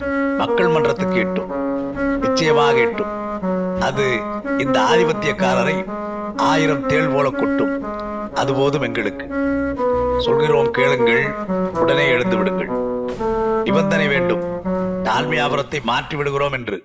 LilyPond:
\new Staff \with { instrumentName = "bassoon" } { \time 4/4 \tempo 4 = 123 cis'4 ais4 fis4 cis4 | cis'8 c'8 ais4 gis4 fis4 | gis4 cis'8 c'8 ais8 gis8 fis4 | gis4 cis'4 c'4 cis'4 |
gis4 cis2 cis'4 | b4 ais4 b8 ais8 gis8 fis8 | e4 fis4 b,4 a4 | g4 f4 fis4 b,4 | }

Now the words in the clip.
மக்கள் மன்றத்துக்கு எட்டும். நிச்சயமாக எட்டும். அது இந்த ஆதிபத்தியக்காரரை ஆயிரம் தேள் போல கொட்டும். அது போதும் எங்களுக்கு. சொல்கிறோம் கேளுங்கள் உடனே எழுந்து விடுங்கள். நிபந்தனை வேண்டும். டால்மியாபுரத்தை மாற்றி விடுகிறோம் என்று.